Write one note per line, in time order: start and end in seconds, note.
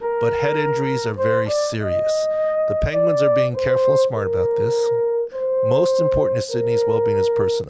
0.00 1.16 A#4
1.16 1.46 C5
1.46 1.76 D5
1.80 2.92 D#5
2.92 3.51 D5
3.53 4.12 C5
4.13 5.31 A#4
5.32 6.49 C5
6.49 7.64 A#4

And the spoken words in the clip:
but head injuries are very serious. The Penguins are being careful and smart about this. Most important is Sidney's well being as a person.